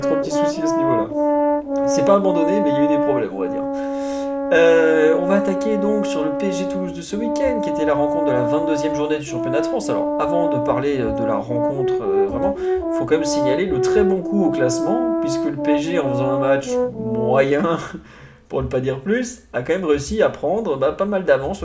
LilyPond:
\new Staff \with { instrumentName = "horn" } { \time 4/4 \tempo 4 = 110 cis'8 d'8 e'4 d'4 cis'4 | d'2 cis'2~ | cis'1~ | cis'4 d'2.~ |
d'4 e'4 d'2 | cis'4 d'8 fis'8 g'8 cis'8 fis'8 e'8 | d'4 fis'4 e'2~ | e'8 d'8 cis'4. b8 a4 | }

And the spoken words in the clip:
trois petits soucis à ce niveau-là. C'est pas abandonné, mais il y a eu des problèmes, on va dire. Euh, on va attaquer donc sur le PSG Toulouse de ce week-end, qui était la rencontre de la 22e journée du championnat de France. Alors, avant de parler de la rencontre, euh, vraiment, il faut quand même signaler le très bon coup au classement, puisque le PSG, en faisant un match moyen, pour ne pas dire plus, a quand même réussi à prendre bah, pas mal d'avance